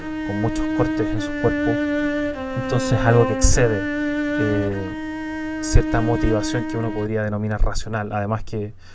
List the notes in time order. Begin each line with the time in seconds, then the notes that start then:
0.00 D#4
1.17 D4
2.34 C4
3.53 D4
4.72 D#4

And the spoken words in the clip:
con muchos cortes en sus cuerpos. Entonces algo que excede eh, cierta motivación que uno podría denominar racional, además que